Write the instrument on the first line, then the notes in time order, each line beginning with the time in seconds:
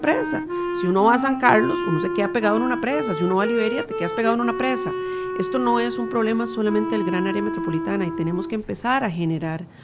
clarinet
0.00 D#4
0.46 F4
0.96 C4
1.42 F4
2.37 E4
2.87 A4
3.38 A#4
3.88 A4
4.22 G4
4.38 F#4
6.64 E4